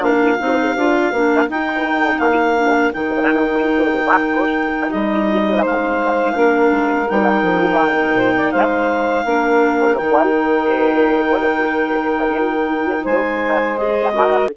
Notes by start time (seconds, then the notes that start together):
0.00 A#3 D4 A#4 F5
0.39 C4 D#4
0.76 D4 F4
1.12 A#3 D4
1.48 D#4 G5
2.19 A#3 F5
2.56 D4
2.92 D#3 D#4 G5
4.91 G3 D#5
5.59 G#3 C5 F5
6.33 A#3 D4 A#4
6.71 G#3
7.09 G3 D#4 G5
7.42 F3
7.79 D#3
8.16 C5
8.36 D5
8.51 G#3 C5 F5
9.24 A#3 D4 A#4
9.97 D#3 D#4 G5
13.04 G#3 C5 G#5
13.77 G#4 D#5
14.13 F#4 A#4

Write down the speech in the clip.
aumento de- del tráfico marítimo, el gran aumento de barcos, están impidiendo la comunicación entre las belugas en el, en el Ártico. Con lo cual, eh, bueno, pues eh, estarían impidiendo esas eh, llamadas de